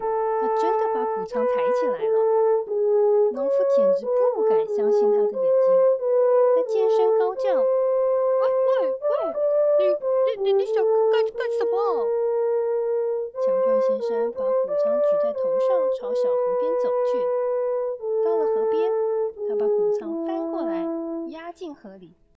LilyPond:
\new Staff \with { instrumentName = "horn" } { \time 4/4 \tempo 4 = 90 a'2 b'4 a'4 | gis'4 cis''4 b'8 a'8 gis'4 | c''4 b'4 a'4 c''4~ | c''4. d''16 e''16 d''4 c''8 g'8 |
a'4 ais'2. | c''4 ais'8 c''8 d''4 c''4 | b'2. a'4~ | a'4 gis'4 e'2 | }